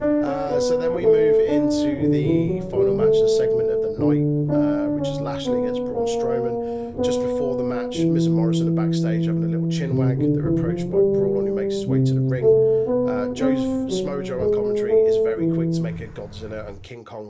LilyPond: \new Staff \with { instrumentName = "tuba" } { \time 4/4 \tempo 4 = 121 d'8 cis'8 b4 a4 d'4 | d8 e8 fis8 g8 a2 | d4 d'4 cis'4 b4 | ais2 b2 |
e1 | c8 d8 e8 f8 g2 | c4 a4 b4 c'4 | fis4 gis4 a4 e4 | }